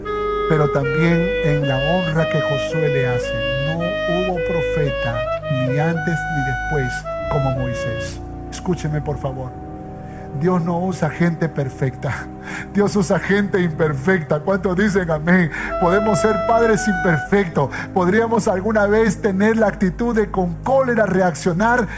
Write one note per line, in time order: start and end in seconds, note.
0.03 0.81 G#4
0.81 1.08 A#4
1.09 1.62 B4
1.62 2.16 C#5
2.16 2.70 D#5
2.70 3.22 B4
3.22 3.76 C#5
3.78 4.32 D#5
4.33 4.86 B4
4.86 5.13 C#5
5.13 5.25 D#5
5.25 5.39 E5
5.41 5.67 D#5
5.67 5.94 B4
5.94 7.02 F#5
7.03 7.55 E5
7.55 8.09 C#5
8.09 15.66 F#5
15.68 16.74 E5
16.74 17.28 F#5